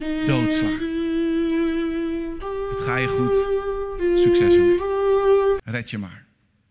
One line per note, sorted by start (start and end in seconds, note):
0.00 0.79 D#4
0.79 2.39 E4
2.41 3.99 G4
3.99 4.78 F4
4.78 5.58 G4